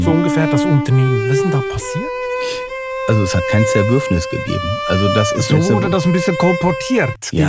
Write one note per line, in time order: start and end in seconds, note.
0.02 0.88 D4
0.88 1.78 G4
1.80 2.68 B4
2.68 4.47 C5
4.47 5.36 D5
5.36 7.15 C5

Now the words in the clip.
so ungefähr, das Unternehmen. Was ist denn da passiert? Also es hat kein Zerwürfnis gegeben. Also das ist so wurde das ein bisschen kolportiert ja.